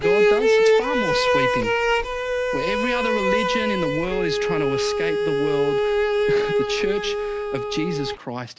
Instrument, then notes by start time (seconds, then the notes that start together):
violin
0.01 G#4
0.40 A4
0.81 B4
1.62 A#4
2.03 B4
4.09 G#4